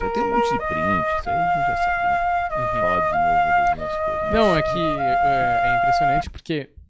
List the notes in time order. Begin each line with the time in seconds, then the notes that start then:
0.00 A#4
0.59 D#5
1.25 F5
2.50 D#5
3.12 F5
3.77 D#5
4.97 F5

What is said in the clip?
Eu tenho um monte de print, isso aí a gente já sabe, né? Uhum. Falar de novo das mesmas coisas. mas- Não, é que é, é impressionante porque,